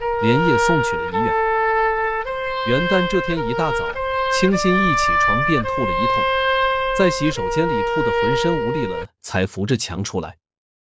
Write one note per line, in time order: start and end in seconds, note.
0.00 1.12 A#4
1.12 2.25 A4
2.25 3.36 C5
3.36 3.93 A#4
3.94 4.51 C5
4.51 5.63 D5
5.63 7.33 C5
7.35 9.05 A#4